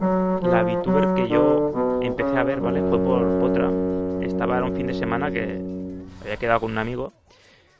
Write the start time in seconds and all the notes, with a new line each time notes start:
0.00 F#3
0.41 F3
0.85 F#3
1.28 D3
1.71 B2
2.16 C#3
2.58 F#2